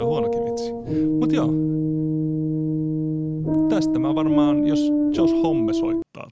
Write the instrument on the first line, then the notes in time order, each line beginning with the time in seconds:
tuba
0.00 A#3
0.87 D#3
3.46 D#4
4.28 D4
5.16 E4